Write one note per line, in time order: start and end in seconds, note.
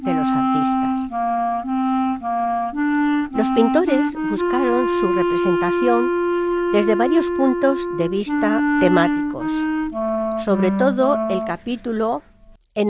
0.00 1.09 C4
1.09 1.63 A#3
1.63 2.18 C4
2.19 2.72 A#3
2.72 3.28 D4
3.30 3.83 C4
3.83 4.10 D4
4.12 4.36 D#4
4.36 8.21 F4
8.26 9.35 D4
9.35 9.90 D#4
9.90 10.45 A3
10.45 10.97 G3
10.97 11.52 A3